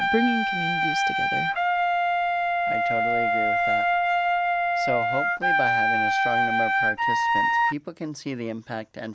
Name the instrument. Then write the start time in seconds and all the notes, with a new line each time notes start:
trumpet
0.00 G5
1.55 F5
5.41 G5
6.97 A#5